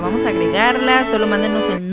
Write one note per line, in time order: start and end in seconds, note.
0.00 0.59 A2
0.00 1.21 C#4
0.00 0.62 E4
0.00 0.62 A4
0.61 1.20 A3
0.61 1.48 A4
0.61 1.18 E5
1.18 1.78 B3
1.18 1.78 D4
1.18 1.78 D5
1.48 1.78 G#4